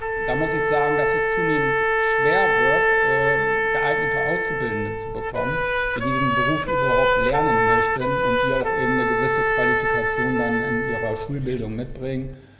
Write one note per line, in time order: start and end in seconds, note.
0.00 5.33 A4
5.34 5.99 B4
5.99 6.66 C#5
6.66 7.32 B4
7.32 7.99 A4
8.00 8.64 B4
8.64 11.30 A4